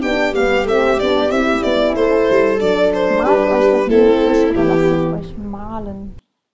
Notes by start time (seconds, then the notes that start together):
0.00 B3 D4 G4 G5
0.32 G3 B3 F5
0.64 A3 C4 E5
0.99 B3 D4 D5
1.29 C4 E4 E5
1.62 B3 D5
1.95 A3 A4 C5
2.30 G3
2.59 F#3 D4 D5
2.94 C5
3.24 G3 G4 B4
3.88 A3 C4 E4 A4
4.54 E3 B3 G4